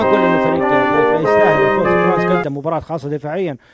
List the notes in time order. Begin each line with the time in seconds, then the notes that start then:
0.00 C4 D#4 G4 C5
0.59 D4 D5
0.93 A#3
1.20 G#3 D#4 C5 D#5
1.55 G3
1.83 F3 G#4 D5
2.16 D#5
2.33 F5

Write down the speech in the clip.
أقول إنه فريق ضعيف لا يستاهل الفوز. البراونز قدم مباراة خاصة دفاعيا